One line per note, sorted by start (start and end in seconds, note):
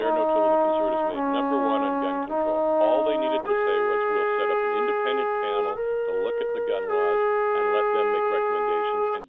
0.00 1.13 D#4
1.13 2.28 C#4
2.28 3.44 D#4
3.45 5.76 G#4
5.76 6.89 A#4
6.89 9.19 G#4